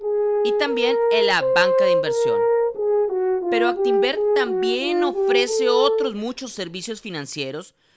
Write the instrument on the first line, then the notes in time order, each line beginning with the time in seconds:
horn
0.00 G#4
0.65 A#4
1.39 C5
2.05 A#4
2.75 G#4
3.08 F#4
3.41 F4
3.75 G4
4.12 G#4
4.45 F#4
4.80 F4
5.13 G4
5.46 A4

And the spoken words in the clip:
Y también en la banca de inversión. Pero Actinver también ofrece otros muchos servicios financieros,